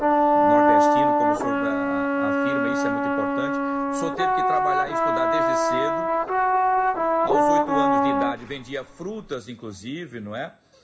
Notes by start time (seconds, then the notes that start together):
0.00 D4
1.41 C#4
4.17 F#4
4.87 E4
6.27 F#4
6.95 E4
7.32 D4
7.66 C#4